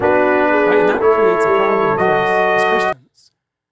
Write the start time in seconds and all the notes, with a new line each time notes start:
0.00 B3 D4 F#4 B4
0.50 G#4
0.96 A3 E4 A4 C#5
1.45 G3
1.97 F#3 F#4 D#5